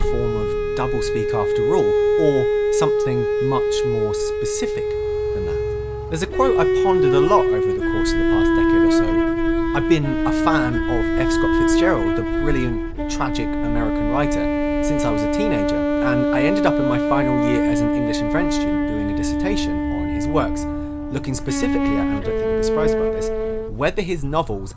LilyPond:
\new Staff \with { instrumentName = "viola" } { \time 4/4 \tempo 4 = 81 gis'1~ | gis'1~ | gis'8 fis'2 e'4.~ | e'4. dis'4 e'4.~ |
e'4. d'2~ d'8~ | d'1~ | d'1~ | d'4 cis'4 a2 | }